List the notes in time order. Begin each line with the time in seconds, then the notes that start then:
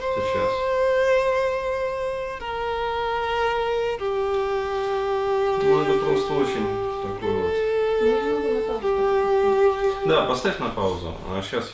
0.00 C5
2.39 A#4
3.98 G4
7.21 A4
8.81 G4